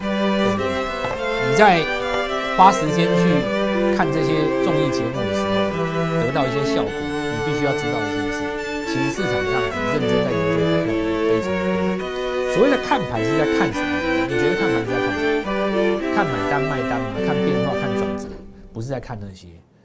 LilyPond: <<
  \new Staff \with { instrumentName = "violin" } { \time 4/4 \tempo 4 = 105 d''4 e''4 f''4 g''8 f''8 | e''4 d''2 c''4~ | c''4 d''4 e''2 | fis''2. a''4 |
fis''4 e''8 d''8 cis''8 d''8 cis''4~ | cis''4 dis''2 e''8 fis''8 | g''4 fis''4 g''4 d''4 | e''2 d''2 | }
  \new Staff \with { instrumentName = "violin" } { \time 4/4 b'4 c''2 d''4~ | d''8 c''4. b'4 g'4~ | g'4 b'2 a'4~ | a'1 |
d''8 cis''8 b'8 a'8 gis'4 a'4 | ais'4 b'2 a'4 | b'4 a'4 g'8 a'8 b'8 a'8 | g'2 a'4 g'4 | }
  \new Staff \with { instrumentName = "viola" } { \time 4/4 g'2 a'4 g'4~ | g'8 a'16 ais'16 a'4 g'8 f'8 e'4~ | e'4 g'2 cis'4 | d'2.~ d'8 e'8 |
fis'4 b4 e'2 | fis'2. e'4 | d'8 e'8 f'8 e'8 d'4 g'8 f'8 | e'8 d'8 c'2 b4 | }
  \new Staff \with { instrumentName = "cello" } { \time 4/4 g4 c'8 b8 a4 b4 | c'4 f4 g4 c4~ | c4 g4 e4 a4 | d2 d'4. cis'8 |
b8 a8 gis8 fis8 e4 a4 | fis4 b2 c'4 | b8 c'8 d'8 c'8 b8 a8 g4 | c'8 b8 c'4 fis4 g4 | }
>>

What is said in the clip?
对不对？你在花时间去看这些综艺节目的时候，得到一些效果，你必须要知道一件事，其实市场上很认真在研究股票的人非常多。所谓的看盘是在看什么？你知道？你觉得看盘是在看什么？看买单卖单吗？看变化？看转折？不是在看那些